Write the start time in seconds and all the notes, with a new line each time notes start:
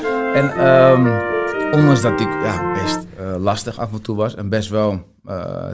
0.00 A3 C4 C5 F5
0.50 F3 F4 A4 D#5
1.01 A#3 A#4 D5
1.29 A3
1.52 G3 D#4 D#5
1.76 F3 F4 D5
2.01 D#3 G4 C5
2.52 F3 F4 A4
2.79 D#4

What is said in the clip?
En ehm, ondanks dat ik ja, best eh, lastig af en toe was en best wel eh